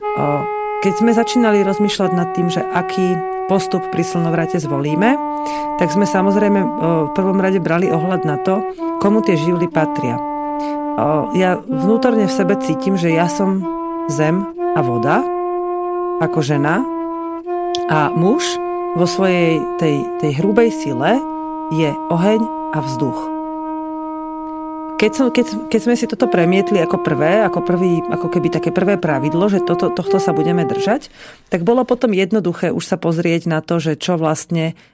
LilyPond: \new Staff \with { instrumentName = "saxophone" } { \time 4/4 \tempo 4 = 62 gis'2 fis'2~ | fis'8. e'16 d'2. | fis'4 e'4 d'2 | c'4. d'8 e'4 f'4~ |
f'4 e'4 f'2~ | f'4 dis'2.~ | dis'2. f'4~ | f'2 dis'8 f'8 g'4 | }